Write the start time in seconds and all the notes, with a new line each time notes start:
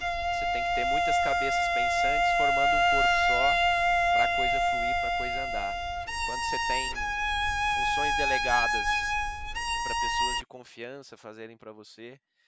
0.00 F5
6.06 A#5
6.95 G#5
9.54 A#5